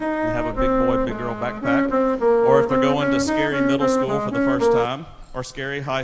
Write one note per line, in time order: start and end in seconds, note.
0.00 0.54 D#4
0.55 1.08 C4
1.08 1.61 G#3
1.61 1.88 C#4
1.90 2.17 C4
2.19 2.68 A#3
2.68 2.95 C4
2.98 3.25 C#4
3.26 3.50 D#4
3.50 3.77 C#4
3.79 4.06 C4
4.07 4.30 G#3
4.30 4.57 C#4
4.59 4.85 A#3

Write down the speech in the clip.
and have a big boy, big girl backpack or if they're going to scary middle school for the first time, or scary high